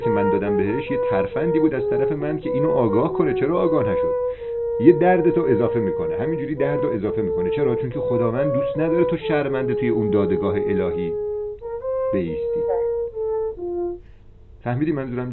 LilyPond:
\new Staff \with { instrumentName = "horn" } { \time 4/4 \tempo 4 = 137 ais'4 gis'8 ais'8 b'4 ais'4 | gis'4 fis'8 b'4 ais'8 fis'4 | b'2 ais'2~ | ais'2. b'4 |
a'2 b'4 cis''4 | b'4 a'8 gis'2~ gis'8~ | gis'2~ gis'8 ais'8 c''4 | ais'2 a'4 f'4 | }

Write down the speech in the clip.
که من دادم بهش یه ترفندی بود از طرف من که اینو آگاه کنه. چرا آگاه نشد؟ یه درد تو اضافه می‌کنه همینجوری درد رو اضافه می‌کنه. چرا؟ چون که خداوند دوست نداره تو شرمنده توی اون دادگاه الهی بیستی. بله. فهمیدی منظورم